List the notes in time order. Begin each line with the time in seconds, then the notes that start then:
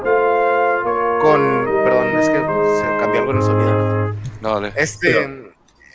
0.00 A3 F4 C5 F5
0.83 A#3 A#4 C#5
1.24 G#3
1.65 G3 D#4 D#5
2.08 D#3
2.47 G#3 G#4 C5
3.28 G#2 C4 D#4
3.34 G#4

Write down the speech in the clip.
Con, perdón, es que se cambió algo en el sonido, ¿no? No, dale. Este,